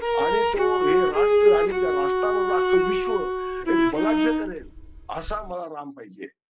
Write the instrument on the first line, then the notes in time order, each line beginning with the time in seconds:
violin
0.00 A#4
0.58 F#4
1.13 G#4
1.71 F#4
3.65 E4
3.95 D#4